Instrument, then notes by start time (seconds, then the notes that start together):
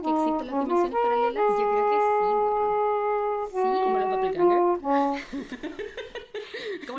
saxophone
0.00 D#4
0.47 C#4
0.66 F4
0.91 A#4
1.33 G#4
3.50 F#4
4.34 F4
4.80 C#4